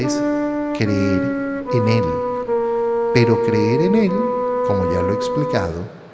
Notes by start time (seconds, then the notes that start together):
0.00 D4
0.83 C#4
1.64 B3
2.45 A#3
4.05 B3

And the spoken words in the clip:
es creer en Él. Pero creer en Él, como ya lo he explicado,